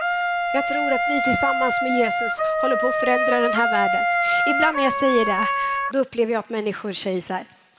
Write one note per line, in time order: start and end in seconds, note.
0.00 2.35 F5
2.37 3.55 D#5
3.55 4.72 F5
4.73 5.91 C#5